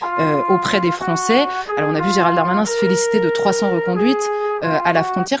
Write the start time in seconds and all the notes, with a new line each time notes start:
0.02 F4
1.00 F#4
1.67 G#4
1.98 F4
2.65 A#4
3.95 G#4
4.62 F4
4.95 F#4